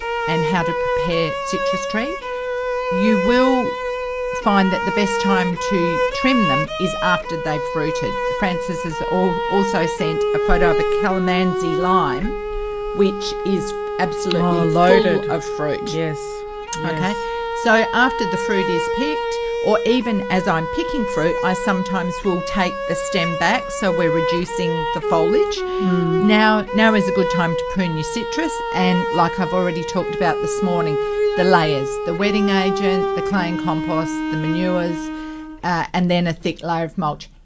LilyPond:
\new Staff \with { instrumentName = "violin" } { \time 4/4 \tempo 4 = 54 ais'8 b'8 cis''4 b'2 | ais'4 b'8 cis''8 dis''8 b'4. | ais'4 gis'4 fis'4 gis'4~ | gis'2. ais'4~ |
ais'2 b'2 | cis''4. b'8 ais'8 gis'8 fis'4 | b'4 ais'2 gis'4~ | gis'4 g'4 dis'2 | }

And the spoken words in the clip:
and how to prepare citrus tree. You will find that the best time to trim them is after they've fruited. Francis has al- also sent a photo of a calamansi lime, which is absolutely Oh, loaded. full of fruit. Yes. Okay. So after the fruit is picked, or even as I'm picking fruit, I sometimes will take the stem back, so we're reducing the foliage. Now, now is a good time to prune your citrus, and like I've already talked about this morning, the layers, the wetting agent, the clay and compost, the manures, uh, and then a thick layer of mulch.